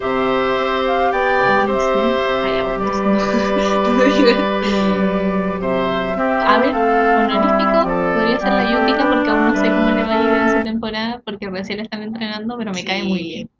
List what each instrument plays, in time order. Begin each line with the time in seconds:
0.00 bassoon C3, clarinet G4, oboe C5, flute E5
0.57 bassoon C4
0.86 flute F5
1.12 bassoon B3, oboe D5, flute G5
1.66 bassoon C4, oboe C5, flute E5
2.25 bassoon C3
2.79 bassoon G3, oboe B4, flute D5
5.59 bassoon C3, oboe C5, flute E5
6.15 bassoon C4, clarinet C4, oboe G4
6.44 bassoon B3
6.71 bassoon A3, oboe A4, flute F5
7.28 bassoon G3, oboe E4, flute E5
7.83 bassoon F3, oboe A4, flute D5
8.40 bassoon G3, clarinet B3, oboe G4
8.68 bassoon A3, clarinet C4
8.95 bassoon B3, clarinet D4
9.25 bassoon A3, oboe F#4
9.52 bassoon G3, oboe B4, flute E5
10.07 bassoon A3, clarinet C#4, oboe A4